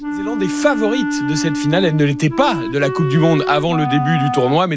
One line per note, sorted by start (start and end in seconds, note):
0.00 2.27 D4
2.27 2.74 E4
2.77 3.65 F#4
3.65 4.58 B3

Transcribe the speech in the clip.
La Zélande est favorite de cette finale. Elle ne l'était pas de la Coupe du Monde avant le début du tournoi, mais